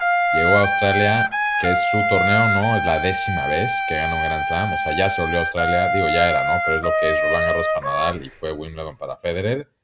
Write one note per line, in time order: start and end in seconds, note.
0.00 0.63 F5
0.63 1.28 G5
1.31 1.63 G#5
1.63 2.61 F5
2.62 5.55 G5
5.56 6.82 F5
6.82 7.80 D#5
7.82 8.15 C#5